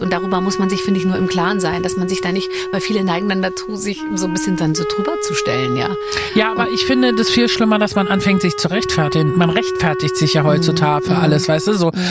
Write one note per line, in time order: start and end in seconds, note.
0.02 3.95 F#4
3.95 4.73 D#4
4.73 6.30 G#4
6.30 7.88 F#4
7.90 8.68 G#4
8.68 11.83 F#4